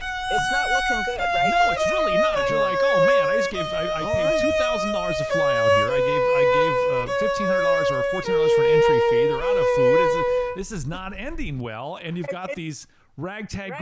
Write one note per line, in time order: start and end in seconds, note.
0.00 1.18 F#5
1.18 1.76 F5
1.76 2.34 D#5
2.34 3.52 C#5
3.53 5.29 D#5
5.29 5.88 C#5
5.88 7.06 B4
7.06 8.24 C#5
8.24 9.40 A#4
9.40 10.58 B4